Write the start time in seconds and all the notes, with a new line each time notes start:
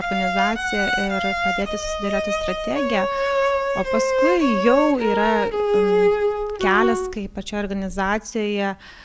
0.00 F5
0.55 F#5
1.09 F5
1.65 D#5
2.74 C#5
3.84 C5
4.39 C#5
4.99 A#4
5.50 G#4
6.58 F#4